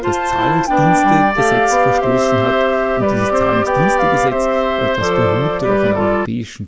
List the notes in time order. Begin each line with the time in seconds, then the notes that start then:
0.00 F4 C5 A5
0.35 E4
0.66 B3 D4 D5 G5
1.03 G3
1.34 A3 G4 F5
1.69 B3
2.01 C4 C5 E5
2.99 G3 B4 D5
3.29 C4 C5
3.64 B3 D5 G5
3.98 F5
4.30 C4 C5 E5
4.99 F3 A4 D5
5.62 G3 G4 B4
5.94 F4 A4